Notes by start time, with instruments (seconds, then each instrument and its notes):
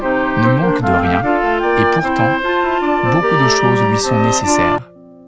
0.00 bassoon C3, clarinet D#4, oboe G4, flute C5
0.42 bassoon C4
0.60 bassoon A#3, clarinet D4
0.80 bassoon A3, clarinet C4, oboe F4, flute F5
1.03 oboe G4
1.22 bassoon D4, clarinet F4, oboe A4
1.42 bassoon A3
1.59 bassoon A#3, oboe D5, flute G5
2.01 bassoon C4, clarinet E4, oboe C5
2.42 bassoon F4, clarinet F4, flute A5
2.62 bassoon E4
2.81 bassoon D4, oboe D5
3.04 bassoon C4
3.20 bassoon A#3, clarinet G4, flute A#5
3.38 bassoon A3
3.60 bassoon G3
4.02 bassoon C4, oboe D#5, flute A5
4.43 bassoon D4, clarinet F4, oboe D5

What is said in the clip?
ne manque de rien, et pourtant, beaucoup de choses lui sont nécessaires.